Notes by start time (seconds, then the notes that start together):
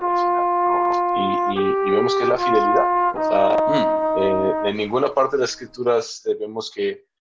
0.00 F4
1.55 G4
2.35 F4
3.16 D#4